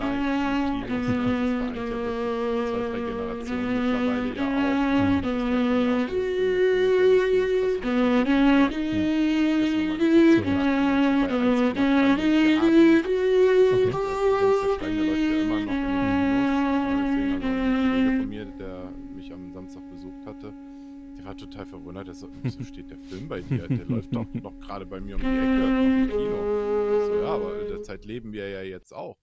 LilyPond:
\new Staff \with { instrumentName = "viola" } { \time 4/4 \tempo 4 = 69 cis'4 b4 ais2 | b4 cis'4 b4 fis'4~ | fis'4 b8 cis'8 dis'4. e'8 | cis'4 b8 cis'8 dis'8 e'8 fis'4 |
g'4 dis'4 cis'2 | c'4 cis'2.~ | cis'1~ | cis'4 c'4 gis2 | }